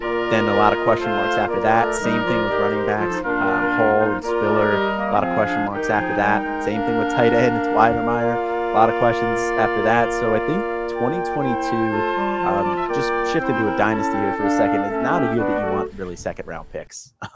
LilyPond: <<
  \new Staff \with { instrumentName = "flute" } { \time 4/4 \tempo 4 = 121 d''4. dis''8 f''4 d''4 | dis''8 d''4 c''4 ais'4. | c''8 d''4 dis''4 f''4 g''8~ | g''4. f''2~ f''8~ |
f''1~ | f''2 g''2 | a''2 g''2 | a''8 g''8 f''4 e''4 d''4 | }
  \new Staff \with { instrumentName = "oboe" } { \time 4/4 ais'2 c''4 ais'4~ | ais'2 a'8 f'4.~ | f'8 ais'2 gis'4 g'8 | gis'8 ais'2.~ ais'8~ |
ais'8 d''2.~ d''8~ | d''2. c''4~ | c''4. d''16 e''16 d''4 c''8 ais'8 | a'2~ a'8 g'8 fis'4 | }
  \new Staff \with { instrumentName = "clarinet" } { \time 4/4 f'1 | dis'8 f'8 g'4 f'16 dis'16 d'4. | dis'8 f'4 g'8 ais8 c'8 d'8 dis'8~ | dis'4. d'2~ d'8~ |
d'8 f'2.~ f'8~ | f'2. e'4 | f'2. e'4~ | e'4 d'4 cis'4 d'8 fis'8 | }
  \new Staff \with { instrumentName = "bassoon" } { \time 4/4 ais,4 ais4 a4 ais8 a8 | g8 f8 dis4 f8 ais,4.~ | ais,8 ais8 a8 g4 f4 dis8 | f8 g8 gis8 ais2~ ais8~ |
ais1~ | ais1 | a8 g8 f4 ais4 c'4 | cis'4 d'4 a4 b8 a8 | }
>>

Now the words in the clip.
Then a lot of question marks after that. Same thing with running backs, um, Hall and Spiller. A lot of question marks after that. Same thing with tight end. It's Wydermyer. A lot of questions after that. So I think 2022 um, just shift into a dynasty here for a second. It's not a year that you want really second round picks.